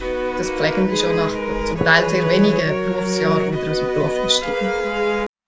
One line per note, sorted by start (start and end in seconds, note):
0.00 0.44 B3
0.00 1.75 D#4
0.00 0.88 F#4
0.00 1.75 B4
0.44 0.88 A#3
0.89 1.76 G#3
0.89 1.33 G#4
1.34 1.76 A#4
1.75 2.65 E3
1.75 2.63 G#4
1.75 2.64 B4
1.75 3.52 C#5
2.64 3.53 F#3
2.64 4.40 F#4
2.64 3.52 A#4
3.52 4.43 B3
3.52 5.26 B4
3.52 4.40 D#5
4.40 4.83 A#3
4.40 5.26 G#4
4.40 5.26 F5
4.83 5.26 G#3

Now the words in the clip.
dass Pflegende schon nach zum Teil sehr wenigen Berufsjahren wieder aus dem Beruf aussteigen.